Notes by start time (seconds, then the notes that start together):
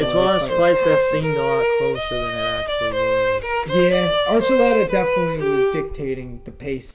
0.00 D5
0.47 C5
1.21 A#4
1.94 D#5
2.67 D5
2.92 C5
3.41 A#4
3.68 C5
3.91 D5
4.39 C5
4.88 B4
5.39 G4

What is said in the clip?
It's one of those fight fights that seemed a lot closer than it actually was. Yeah, Archuleta definitely was dictating the pace.